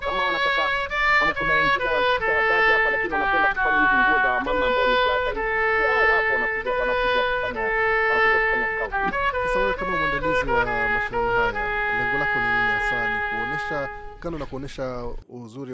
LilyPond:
\new Staff \with { instrumentName = "oboe" } { \time 4/4 \tempo 4 = 135 cis''2 d''4 cis''4 | b'4 a'2 g'4 | fis'2 b'2 | a'2. b'4~ |
b'4 a'2. | g'8 cis''8 b'4 cis''4 b'8 ais'8 | gis'4 ais'4 gis'2~ | gis'1 | }